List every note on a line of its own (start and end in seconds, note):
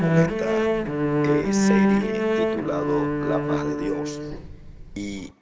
0.00 0.29 E3
0.29 0.86 A3
0.86 1.44 D3
1.44 2.01 G3
2.01 2.58 A3
2.59 4.31 D3